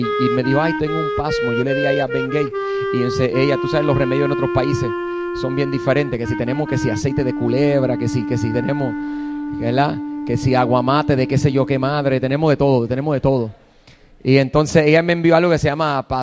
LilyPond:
\new Staff \with { instrumentName = "clarinet" } { \time 4/4 \tempo 4 = 145 gis'4 dis'4 gis'4 ais'4 | c''4 ais'8 gis'8 g'2 | f'1~ | f'2. dis'8 d'8 |
dis'4 d'2.~ | d'1~ | d'1~ | d'1 | }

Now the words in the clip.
me dijo, ay, tengo un pasmo. Yo le di a ella Bengay. Y entonces ella, tú sabes, los remedios en otros países son bien diferentes. Que si tenemos que si aceite de culebra, que si, que si tenemos, ¿verdad? Que si aguamate de qué sé yo qué madre, tenemos de todo, tenemos de todo. Y entonces ella me envió algo que se llama